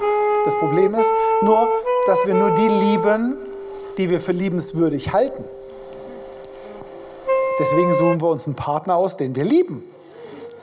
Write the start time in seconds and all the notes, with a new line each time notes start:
0.00 G#4
0.94 A4
1.82 B4
2.28 A4
3.19 G4
7.26 C5